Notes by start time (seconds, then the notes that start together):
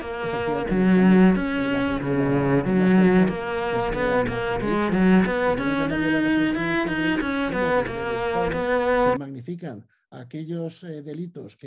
0.00 A#3
0.70 F#3
1.35 C#4
2.01 C#3
2.64 F#3
3.28 A#3
3.93 B3
4.27 A#3
4.60 G#3
4.92 F#3
5.26 B3
5.58 C#4
5.90 D#4
6.55 E4
6.87 D#4
7.20 C#4
7.52 B3
7.86 A#3
8.52 B3